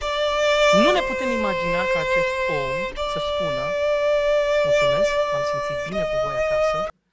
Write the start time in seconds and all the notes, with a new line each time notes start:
0.01 D5
0.95 C5
2.96 D5
5.92 D#5